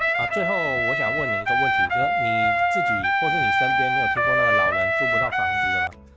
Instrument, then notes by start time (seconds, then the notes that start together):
trumpet
0.00 E5
0.15 F5
0.30 E5
1.45 G5
1.89 F5
3.03 G5
4.16 D5
4.71 E5
5.31 F#5